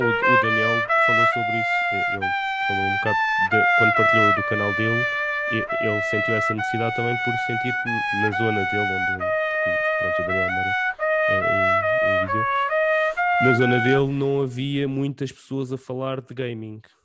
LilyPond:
\new Staff \with { instrumentName = "trumpet" } { \time 4/4 \tempo 4 = 137 ais'8 c''8 d''4 e''4 f''4~ | f''4 g''2 a''4 | f''4 e''4 d''2~ | d''4 e''2 fis''4~ |
fis''2 gis''4 fis''4~ | fis''4 dis''2~ dis''8 e''8 | fis''4 dis''4 e''4 dis''4 | cis''4 dis''4 f''4 fis''4 | }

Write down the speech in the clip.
Não, o, o Daniel falou sobre isso. Ele falou um bocado de- quando partilhou do canal dele. Ele sentiu essa necessidade também por sentir que na zona dele, onde ele, porque pronto, o Daniel mora em, em, em Viseu, na zona dele não havia muitas pessoas a falar de gaming.